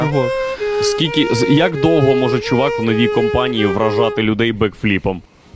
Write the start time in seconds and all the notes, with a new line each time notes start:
0.00 A#4
0.11 C5
0.58 G#4
1.04 A#4
1.73 G#4
2.42 A#4
2.86 G#4
3.56 G4
3.79 G#4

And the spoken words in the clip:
Чого? Скільки, як довго може чувак в новій компанії вражати людей бекфліпом?